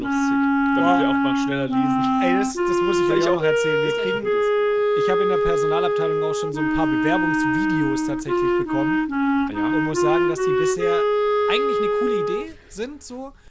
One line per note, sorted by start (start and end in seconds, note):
0.00 1.68 C#4
1.68 2.52 C4
2.54 3.38 F4
3.38 4.22 A#4
4.22 6.53 G#4
6.53 8.22 D#4
8.26 8.65 F4
8.65 9.07 D#4
9.07 9.49 C#4
9.51 9.92 D#4
9.92 10.34 F4
10.34 10.76 F#4
10.77 12.46 G#4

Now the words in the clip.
noch sick. Damit Boah. wir auch mal schneller lesen. ey, das, das muss ich Das euch auch eigentlich noch erzählen. Wir kriegen, auch. ich habe in der Personalabteilung auch schon so ein paar Bewerbungsvideos tatsächlich bekommen Ah, ja? und muss sagen, dass die bisher eigentlich eine coole Idee sind, so